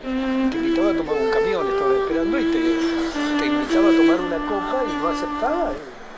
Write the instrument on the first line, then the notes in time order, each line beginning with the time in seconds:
viola
0.03 C4
0.53 E4
1.06 A4
1.57 G4
2.08 E4
3.13 D4
3.70 E4
4.18 D4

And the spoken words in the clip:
te invitaba a tomar un camión, estabas esperando y te, invitaba a tomar una copa y no aceptaba.